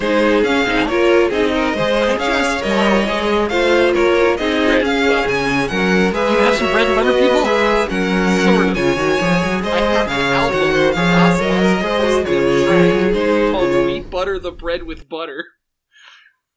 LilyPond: <<
  \new Staff \with { instrumentName = "violin" } { \time 4/4 \tempo 4 = 137 c''4 f''4 cis''4 dis''4~ | dis''4 f''4 dis''2 | f''4 cis''4 dis''4 f''4 | gis''4 fis''4 e''2 |
dis''4 e''4 fis''2 | gis''2 dis''4 f''4 | fis''4 f''4 dis''2 | cis''2 c''4 cis''4 | }
  \new Staff \with { instrumentName = "violin" } { \time 4/4 gis'2 ais'4 gis'8 ais'8 | c''4 cis''2. | c''4 ais'4 gis'2~ | gis'4 ais'4 b'4 cis''4 |
b'2 ais'2 | cis''2 c''4 cis''4~ | cis''8 c''8 cis''4. ais'8 c''4 | gis'1 | }
  \new Staff \with { instrumentName = "viola" } { \time 4/4 dis'4 cis'8 dis'8 f'4 dis'4 | gis'2 ais'4 gis'4 | f'2 dis'4 cis'4~ | cis'2 gis'4 fis'4~ |
fis'4 gis'4 cis'2 | f'8 fis'8 gis'2. | fis'4 gis'4 ais'4 gis'8 fis'8 | f'2 dis'4 f'4 | }
  \new Staff \with { instrumentName = "cello" } { \time 4/4 gis4 cis'8 c'8 ais4 c'4 | gis4 cis'4 g4 gis4 | a4 ais4 c'4 cis'4 | cis4 fis4 gis4 ais4 |
b4 gis4 fis2 | cis8 dis8 f8 fis8 gis4 cis4 | dis4 f4 fis4 gis4 | cis4 f8 fis8 gis4 cis4 | }
>>